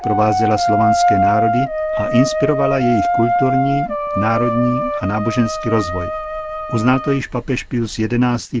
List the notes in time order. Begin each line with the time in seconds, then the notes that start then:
0.00 F#5
0.56 F5
1.66 D#5
2.77 F5
3.88 D5
4.99 D#5